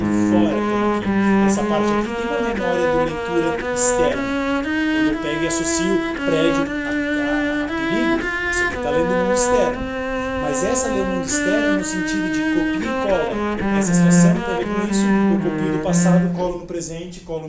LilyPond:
\new Staff \with { instrumentName = "cello" } { \time 4/4 \tempo 4 = 117 gis,4 gis4 g4 gis4 | ais4 b4 ais4 b4 | cis'4 dis'4 e'2 | cis'4 d'2 e'4 |
f'4 b2 c'4~ | c'2 d'4 dis'4~ | dis'4 c'8 ais8 gis8 g8 f4 | ais8 gis8 g4 dis4 f4 | }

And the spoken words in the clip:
do fora estão aqui. Essa parte aqui tem uma memória do leitura externa. Quando eu pego e associo prédio a, a, a perigo, isso aqui está lendo o mundo externo. Mas essa lê o mundo externo no sentido de copia e cola. Essa situação tem a ver com isso, eu copio do passado, colo no presente, colo